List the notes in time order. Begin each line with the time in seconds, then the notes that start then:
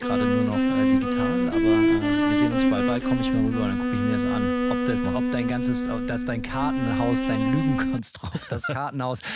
0.01 B3
0.52 C4
1.01 B3
1.52 E4
2.01 D4
2.51 C4
2.73 B3
3.02 C4
3.51 B3
6.50 C4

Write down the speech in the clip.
gerade nur noch äh, digital. Aber äh, wir sehen uns bald. Bald komme ich mal rüber und dann gucke ich mir das an. Ob, das, ob dein ganzes, dass dein Kartenhaus, dein Lügenkonstrukt, das Kartenhaus